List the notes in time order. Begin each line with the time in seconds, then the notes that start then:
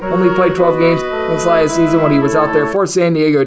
0.00 F#3 F#4 A#4 C#5
0.56 B3 B4 D#5
1.10 A3
1.65 G#3 E4 E5
2.20 A3 A4 C#5